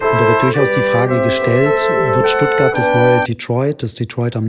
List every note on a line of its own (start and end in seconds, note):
0.00 0.56 A3
0.00 0.53 E4
0.00 0.54 A4
0.00 0.53 C5
0.53 1.10 G3
0.53 1.62 G4
0.53 1.07 B4
0.53 1.07 D5
1.07 1.37 C4
1.07 2.71 C5
1.07 2.18 E5
1.40 1.63 B3
1.63 1.90 A3
1.63 2.73 A4
1.91 2.18 G3
2.19 2.73 A3
2.19 2.74 F#5
2.71 3.26 B3
2.71 3.26 D4
2.71 3.25 B4
2.71 3.26 G5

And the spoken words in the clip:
Und da wird durchaus die Frage gestellt, wird Stuttgart das neue Detroit, das Detroit am